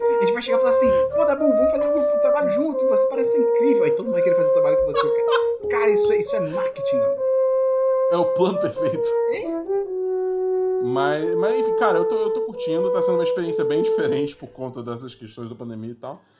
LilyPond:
\new Staff \with { instrumentName = "horn" } { \time 4/4 \tempo 4 = 134 ais'4 c''4. d''8 dis''4 | d''2 c''4 ais'4~ | ais'4 c''2 ais'4~ | ais'8 gis'4. cis''8 c''8 cis''4 |
c''2. d''8 c''8 | ais'4 e'8 g'8 fis'2~ | fis'4 a'2. | b'2 a'2 | }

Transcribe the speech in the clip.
A gente vai chegar e falar assim, pô, Dabu, vamos fazer um grupo de trabalho junto, você parece ser incrível. Aí todo mundo vai querer fazer o trabalho com você, cara. Cara, isso é, isso é marketing, Dabu. É o plano perfeito. Mas, mas enfim, cara, eu tô, eu tô curtindo, tá sendo uma experiência bem diferente por conta dessas questões da pandemia e tal.